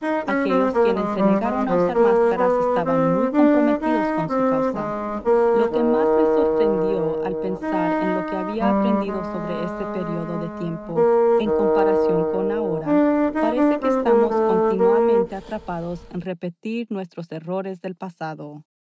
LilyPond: \new Staff \with { instrumentName = "bassoon" } { \time 4/4 \tempo 4 = 126 dis'8 cis'8 c'8 ais8 gis8 g8 gis8 f8 | ais4 b4 c'4 d'4 | dis'4 c'4 gis4 ais4 | dis1 |
dis'2 g4 gis4~ | gis2. ais4 | dis2. d'4 | dis'8 d'8 c'8 ais8 a4 ais4 | }